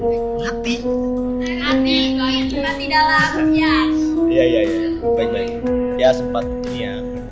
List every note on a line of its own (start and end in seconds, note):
0.00 0.82 A#3
0.82 1.66 B3
1.66 2.50 C4
2.52 3.33 C#4
3.33 4.15 D#4
4.15 4.98 E4
5.02 5.61 A#3
5.61 7.28 B3